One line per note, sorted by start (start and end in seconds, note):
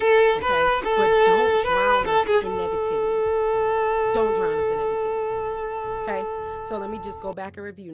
0.00 0.39 A4
0.41 0.82 B4
0.83 1.63 A4
1.63 2.04 B4
2.05 2.25 A4
2.26 2.44 G#4
2.44 7.33 A4